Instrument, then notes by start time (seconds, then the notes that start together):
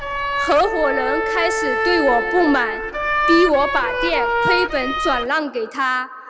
oboe
0.00 C#5
0.62 A4
2.93 D5
3.52 C#5
3.82 B4
4.11 A#4
4.69 D#5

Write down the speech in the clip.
合伙人开始对我不满。逼我把店亏本转让给他，